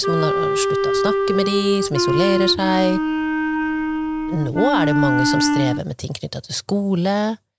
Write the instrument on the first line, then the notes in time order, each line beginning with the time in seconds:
clarinet
0.02 G4
1.92 F4
2.56 D#4
4.52 D4